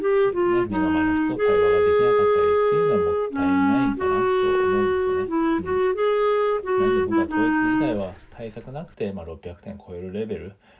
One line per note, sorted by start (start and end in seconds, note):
0.00 0.33 G4
0.33 0.66 F4
0.70 1.35 D#4
1.35 3.30 G#4
3.30 3.96 C#4
3.97 5.27 F#4
5.27 5.60 E4
5.63 5.94 F#4
5.94 6.60 G#4
6.63 7.08 F#4
7.08 7.24 E4
7.28 7.94 D#4